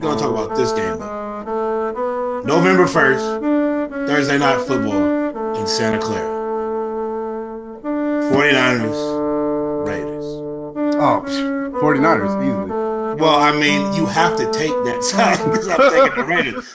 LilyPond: \new Staff \with { instrumentName = "bassoon" } { \time 4/4 \tempo 4 = 123 a,4 a4 gis4 a4 | b4 cis'4 a4 d'4 | cis'4 b8 cis'8 d'4 a4~ | a1 |
d'2 d2~ | d2 d'4 cis'4 | b8 a8 g4 a4 d4 | g4 a4 b4 g8 a8 | }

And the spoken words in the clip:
gonna talk about this game though. November first, Thursday night football in Santa Clara. 49ers Raiders. Oh, 49ers easily. Well, I mean, you have to take that side because I'm taking the Raiders.